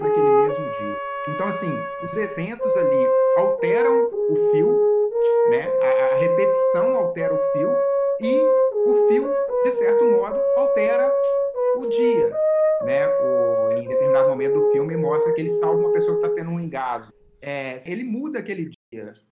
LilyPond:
\new Staff \with { instrumentName = "horn" } { \time 4/4 \tempo 4 = 117 gis'4 cis''2.~ | cis''4 c''2 ais'4 | gis'2 ais'4 c''4~ | c''2 cis''2 |
c''4 gis'4 cis''8 b'8 ais'4 | cis''2~ cis''8 b'8 ais'4 | dis''4 cis''2 c''4 | gis'4 ais'4 gis'2 | }